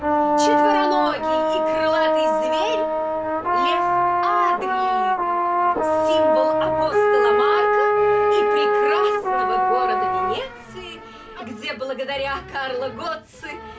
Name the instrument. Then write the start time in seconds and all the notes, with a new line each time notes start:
trombone
0.00 D4
1.15 D#4
3.44 F4
4.60 F#4
5.18 F4
5.78 D#4
6.91 G#4
9.24 F#4